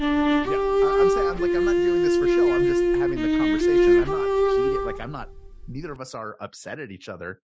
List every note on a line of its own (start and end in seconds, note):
0.00 0.45 D4
0.45 1.34 G4
1.38 3.16 F4
3.16 3.60 D#4
3.60 4.05 F4
4.06 4.96 G4